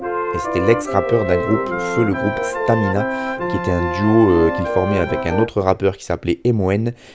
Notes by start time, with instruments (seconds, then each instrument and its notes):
0.00 tuba F4, trombone F4, horn A4, trumpet C5
0.42 tuba E4, horn B4, trumpet D5
0.66 tuba D4
0.84 tuba C4, trombone G4, horn C5, trumpet E5
1.03 tuba A#3
1.28 tuba A3, trombone C4
1.46 tuba G3, horn A#4
1.67 tuba F3, horn A4, trumpet F5
2.10 tuba C4, trombone E4, horn C5, trumpet G5
2.35 tuba A#3
2.52 tuba A3, trombone F4, trumpet A5
2.76 tuba A#3
2.94 tuba C4, trombone E4, trumpet G5
3.38 tuba F3, trombone F4, trumpet A5
3.79 tuba F4
4.02 tuba E4
4.22 tuba D4, horn D5
4.42 tuba C4
4.64 tuba A#3, trumpet G5
4.86 tuba G3
5.06 tuba C4, trombone E4, horn C5
5.27 tuba A#3, trombone D4, horn A#4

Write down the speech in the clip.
Et c'était l'ex-rappeur d'un groupe, feu le groupe Stamina, qui était un duo euh, qu'il formait avec un autre rappeur qui s'appelait Emoen,